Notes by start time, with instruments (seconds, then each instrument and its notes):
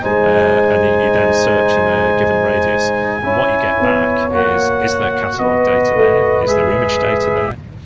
0.00 tuba G#3, trombone D#4, horn C5, trumpet G#5
3.23 tuba C#4, trombone E4, horn C#5
3.80 tuba B3
4.31 tuba A#3, trombone F#4, trumpet F#5
5.38 tuba B3, horn B4, trumpet D#5
5.94 tuba A3
6.46 tuba G#3, trombone G#4, trumpet E5